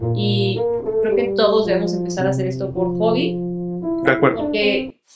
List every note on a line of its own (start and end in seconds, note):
0.00 0.55 A#2
0.55 0.82 A#3
0.84 1.09 A3
1.09 1.64 G3
1.64 2.18 F3
2.18 2.72 C3
2.74 3.82 F3
3.82 4.36 E4
4.38 4.61 D4
4.61 4.88 C4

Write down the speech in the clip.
Y creo que todos debemos empezar a hacer esto por hobby, de acuerdo. porque